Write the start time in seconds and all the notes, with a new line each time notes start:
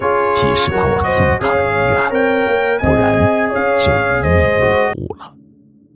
0.00 C#4 F4 G#4 C#5
0.70 F#3 F#4 A#4
1.03 C5 D#5
1.40 C#4 G#4 C#5 F5
2.10 C4 A#4 G5
2.46 A#3
2.78 C4 D#5 G#5
2.84 G#4
3.49 C#5 F5
3.55 C#4
4.21 G#3 C5 D#5
4.60 F#4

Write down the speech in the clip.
及时把我送到了医院，不然就一命呜呼了。